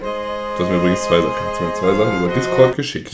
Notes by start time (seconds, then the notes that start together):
0.00 G#3 G#4 C5 D#5
1.82 F3 F5
2.27 F#4 D#5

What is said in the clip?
du hast mir übrigens zwei, kannst du mir zwei Sachen über Discord geschickt.